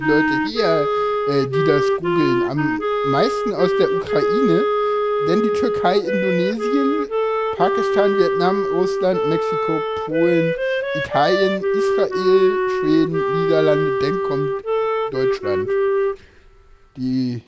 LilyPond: \new Staff \with { instrumentName = "clarinet" } { \time 4/4 \tempo 4 = 119 dis'4 gis'2 g'4 | f'4 dis'8 gis'4. g'4 | gis'1 | b'4 gis'4 a'4 g'4~ |
g'2 a'2 | b'4 c''8 cis''8 d''4 g'4 | fis'2 g'2~ | g'4 a'4 g'8 fis'8 g'4 | }